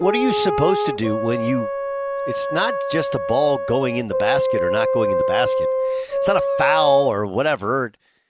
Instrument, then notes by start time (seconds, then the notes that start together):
horn
0.00 G#4
1.02 C#5
4.10 C5
6.09 C#5